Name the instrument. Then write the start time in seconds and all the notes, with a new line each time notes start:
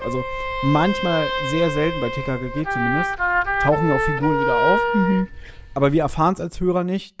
oboe
0.00 C5
2.64 G4
3.18 F4
3.45 G4
3.71 A4
4.21 A#4